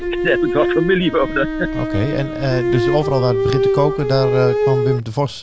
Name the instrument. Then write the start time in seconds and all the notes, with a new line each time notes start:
viola
0.00 F4
1.00 D#4
2.50 F4
3.00 G4
3.98 G#4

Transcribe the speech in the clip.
daar heb ik wel familie wonen. Oké, en eh, dus overal waar het begint te koken, daar kwam Wim de Vos